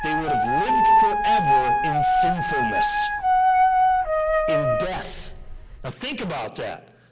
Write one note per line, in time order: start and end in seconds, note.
0.00 0.21 G#5
0.24 0.43 F#5
0.43 0.65 G#5
0.66 1.08 A5
1.08 1.92 G#5
1.92 2.34 F#5
2.36 3.20 G#5
3.20 4.04 F#5
4.04 4.89 D#5